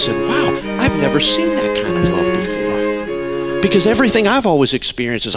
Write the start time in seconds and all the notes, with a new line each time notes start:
0.00 C#3 F4 G#4 C#5
0.60 G3 D#4 A#4 D#5
1.23 G#3 G#4 C5
1.83 F3 F4 C#5
2.15 F#3
2.42 G#3 D#4 C5
3.06 C#3 F4 C#5